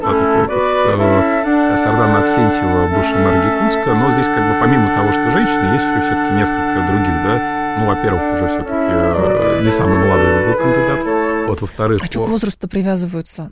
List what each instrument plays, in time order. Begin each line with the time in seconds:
0.00 bassoon A3, clarinet C#4, oboe E4, flute A4
0.47 bassoon B3, clarinet F#4, oboe B4, flute D5
0.94 bassoon C#4, clarinet E4, oboe A4, flute E5
1.44 bassoon D4, clarinet D4, flute F#5
1.93 bassoon D3
2.88 bassoon A3, clarinet C#4, flute E5
3.83 bassoon D3, clarinet D4, flute F#5
8.15 bassoon D4
8.63 bassoon C#4, clarinet E4, flute E5
9.13 bassoon F#3, clarinet F#4, flute D5
9.34 bassoon G#3, clarinet E4, oboe B4
9.63 bassoon A3, flute C#5
9.86 oboe A4
10.07 bassoon D3, clarinet F#4, flute B4
10.56 bassoon E3, clarinet E4, oboe G#4
11.04 bassoon A3, oboe A4, flute C#5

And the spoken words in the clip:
Да, такой этот. Э, Сардана Аксентьева, бывший мэр Якутска, но здесь как бы помимо того, что женщины, есть еще все-таки несколько других, да, ну, во-первых, уже все-таки э, не самый молодой был кандидат, вот, во-вторых... А по... что к возрасту привязываются?